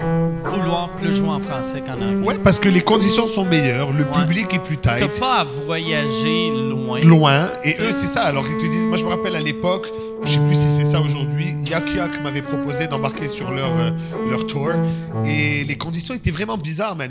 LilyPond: \new Staff \with { instrumentName = "double bass" } { \time 4/4 \tempo 4 = 123 e4 fis4 g4 c'4 | g4 gis4 a4 b4 | c'4 fis4 gis2 | a2. b4 |
cis'4 a2.~ | a4 d2. | d'4. cis'8 b8 a8 gis8 fis8 | e4 a4 e4 a,4 | }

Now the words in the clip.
vouloir plus jouer en français qu'en anglais. Ouais, parce que les conditions sont meilleures, le Ouais. public est plus T'as tight. pas à voyager loin. Loin, et eux, c'est ça. Alors, ils te disent, moi, je me rappelle à l'époque, je sais plus si c'est ça aujourd'hui, Yak Yak m'avait proposé d'embarquer sur leur, euh, leur tour, et les conditions étaient vraiment bizarres, man.